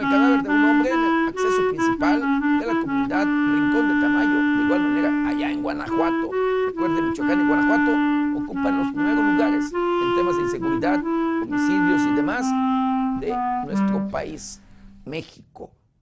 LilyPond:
\new Staff \with { instrumentName = "clarinet" } { \time 4/4 \tempo 4 = 136 cis'4 d'4 e'4 fis'4 | e'8 d'8 cis'8 d'8 e'8 cis'8 d'4~ | d'1~ | d'4~ d'16 e'4 fis'4 e'8.~ |
e'16 d'2. cis'8.~ | cis'16 d'4.~ d'16 f'2 | e'8 d'8 e'4 d'2 | c'2 b4 g4 | }